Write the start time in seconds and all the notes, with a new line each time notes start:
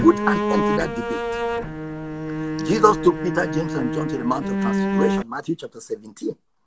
0.00 G#3
0.82 A#3
1.63 D#3
4.41 G3